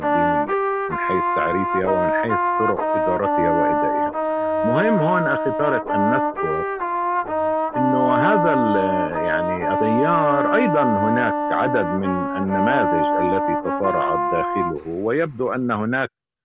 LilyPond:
\new Staff \with { instrumentName = "trombone" } { \time 4/4 \tempo 4 = 130 d'4 g'4 f'2 | dis'4 f'4 dis'4 d'4~ | d'4 dis'2.~ | dis'8. d'4 g'4 f'4 dis'16~ |
dis'8. d'2. dis'16~ | dis'8. d'2.~ d'16~ | d'2 cis'4 d'4~ | d'4. cis'8 f'2 | }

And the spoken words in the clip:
دينية من حيث تعريفها ومن حيث طرق إدارتها وإدائها. مهم هون أخي طارق أن نذكر إنه هذا يعني التيار أيضا هناك عدد من النماذج التي تصارعت داخله ويبدو أن هناك